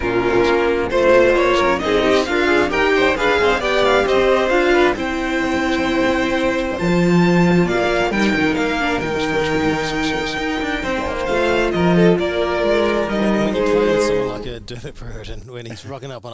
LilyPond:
<<
  \new Staff \with { instrumentName = "violin" } { \time 4/4 \tempo 4 = 133 ais'2 c''4 cis''4 | dis''4 f''4 g''4 f''4 | g''8 f''8 dis''4 f''4 g''4~ | g''2. a''4~ |
a''4 f''4 g''4 f''4 | g''1~ | g''4 f''4 dis''4 d''4~ | d''4 dis''4 c''2 | }
  \new Staff \with { instrumentName = "violin" } { \time 4/4 f'2 c''4. ais'8 | gis'8 g'8 f'4 ais'8 c''8 b'8 c''8 | d''4 c''4. b'8 c''4~ | c''1~ |
c''4 d''4 ais'2~ | ais'1 | c''2 ais'8 a'8 ais'4~ | ais'2 gis'2 | }
  \new Staff \with { instrumentName = "viola" } { \time 4/4 cis'2 f'2 | dis'4 ais'8 gis'8 g'4 gis'4 | g'2 f'4 e'4~ | e'2. f'4~ |
f'2 dis'4. d'8 | dis'1~ | dis'4 f'2.~ | f'4 dis'2. | }
  \new Staff \with { instrumentName = "cello" } { \time 4/4 ais,4 ais4 a4 ais4 | c'4 d'4 dis'4 d'8 c'8 | b4 c'4 d'4 c'4~ | c'2. f4~ |
f4 ais4 g8 dis8 ais4 | dis2. dis'8 d'8 | c'8 ais8 a4 f4 ais4 | gis4 g4 gis2 | }
>>